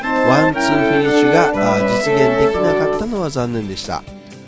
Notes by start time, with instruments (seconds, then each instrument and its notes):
0.00 bassoon C4, horn D#4, violin C5, trumpet A5
0.51 bassoon C#4, horn E4, violin A#4, trumpet G5
0.78 violin A4
1.01 horn D4, bassoon D4, trumpet F#5
1.52 bassoon G3, violin B4, trumpet E5
1.78 horn C#4
1.93 horn B3
2.03 bassoon A3, horn C#4, violin A4
2.53 bassoon D3, horn F#4, trumpet D5